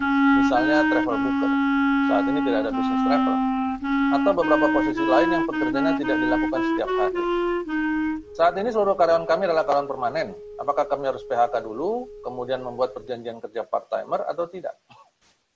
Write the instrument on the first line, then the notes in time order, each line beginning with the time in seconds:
clarinet
0.00 C#4
0.53 D#4
1.08 C#4
2.70 C4
3.80 C#4
4.39 D#4
4.94 E4
5.49 D#4
5.72 C#4
6.00 D#4
6.52 E4
6.84 F#4
7.12 F4
7.64 D#4
8.18 G#4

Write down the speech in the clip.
Misalnya travel booker. Saat ini tidak ada bisnis travel. Atau beberapa posisi lain yang pekerjaannya tidak dilakukan setiap hari. Saat ini seluruh karyawan kami adalah karyawan permanen. Apakah kami harus PHK dulu, kemudian membuat perjanjian kerja part-timer atau tidak?